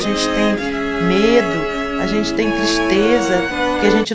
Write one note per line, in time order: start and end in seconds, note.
0.00 0.57 C4
0.00 0.60 D#4
0.00 2.39 G#4
0.00 0.56 D#5
0.57 2.40 C#4
0.57 2.12 C#4
0.57 0.71 F5
0.71 2.38 E5
2.12 3.50 E4
2.40 2.95 A3
2.40 3.50 C#5
2.40 2.97 G#5
2.96 3.50 A#3
2.96 4.05 F#5
3.50 4.05 B3
3.50 4.05 D4
3.50 3.78 B4
3.81 4.05 A4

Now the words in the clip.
gente tem medo, a gente tem tristeza que a gente